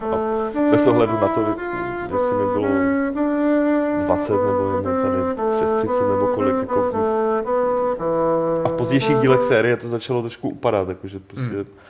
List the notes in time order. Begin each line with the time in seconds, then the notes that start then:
0.00 A3
0.53 D4
1.04 E4
1.57 F4
2.10 B3
2.60 C#4
3.14 D4
4.29 B3
4.84 C4
5.36 A3
5.85 B3
6.38 C4
6.67 B3
6.91 A3
7.43 B3
7.98 E3
8.99 A3
9.26 B3